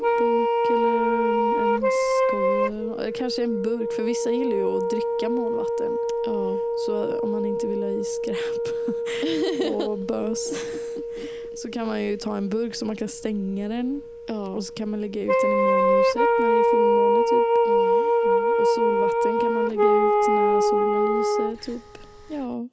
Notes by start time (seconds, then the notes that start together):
0.00 A#4
1.80 C5
2.74 A#4
15.26 C5
16.14 A#4
19.74 G#4